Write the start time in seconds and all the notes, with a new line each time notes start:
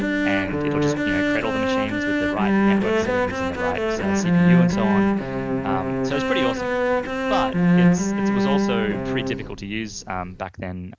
0.00 D4
0.51 D3
0.97 D4
1.41 C4
1.89 D4
2.37 G3
2.82 A3
3.05 B3
3.30 C4
3.55 B3
3.75 A3
4.01 G3
4.23 F3
4.72 G3
5.19 C3
6.11 C4
6.56 B3
7.05 C4
7.53 F3
7.97 G3
8.92 C3